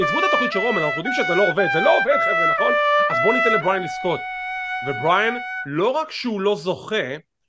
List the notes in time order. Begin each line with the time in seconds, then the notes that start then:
0.00 D5
0.51 E5
1.03 F#5
1.57 G5
2.09 E5
2.57 D5
3.09 E5
3.61 F#5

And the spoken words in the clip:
עזבו את התוכנית של רומן, אנחנו יודעים שזה לא עובד, זה לא עובד חבר'ה, נכון? אז בואו ניתן לבריין לזכות. ובריין, לא רק שהוא לא זוכה,